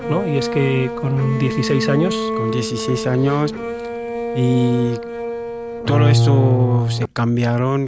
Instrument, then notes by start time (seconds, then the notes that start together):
double bass
0.00 A#3
1.19 A3
3.55 A#3
5.86 A#2